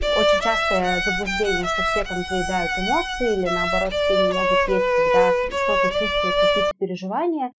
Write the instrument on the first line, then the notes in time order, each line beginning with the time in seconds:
violin
0.01 D5
0.40 E5
0.84 F#5
1.26 G5
1.44 F#5
1.63 E5
2.05 F#5
3.45 E5
3.91 D5
4.31 C#5
4.67 B4
5.51 C#5
5.91 D5